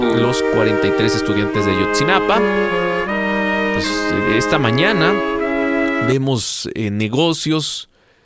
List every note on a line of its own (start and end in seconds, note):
0.00 1.53 D#3
0.00 2.31 D#4
0.00 1.54 G4
0.00 1.53 A#4
1.53 2.32 G#3
1.53 3.08 G#4
1.53 2.30 C5
2.30 2.69 G3
2.30 3.07 F4
2.30 3.07 C#5
2.69 3.05 F3
3.05 3.82 G3
3.05 4.61 D#4
3.05 3.85 A#4
3.05 3.83 D#5
3.83 4.61 G#3
3.83 6.12 G#4
3.83 4.60 C5
4.61 5.39 C#3
4.61 6.12 E4
4.61 5.38 C#5
5.39 6.12 C#4
5.39 6.12 E5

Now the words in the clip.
los 43 estudiantes de Ayotzinapa. Pues eh, esta mañana vemos eh, negocios,